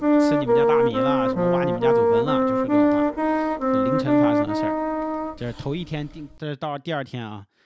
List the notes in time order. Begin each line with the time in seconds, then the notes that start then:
0.00 D4
0.46 A#3
0.92 C4
1.34 F3
1.79 A#3
2.24 C4
2.67 D4
3.16 D#4
3.59 C4
4.04 D4
4.47 D#4